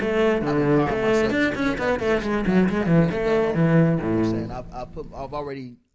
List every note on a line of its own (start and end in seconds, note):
0.00 0.41 A3
0.41 0.86 D3
0.89 1.30 A3
1.30 1.52 D4
1.55 1.77 C#4
1.78 1.99 B3
1.99 2.22 A3
2.22 2.44 G#3
2.46 2.68 F#3
2.69 2.86 G#3
2.86 3.09 E3
3.11 3.54 A3
3.54 3.99 E3
4.01 4.46 A2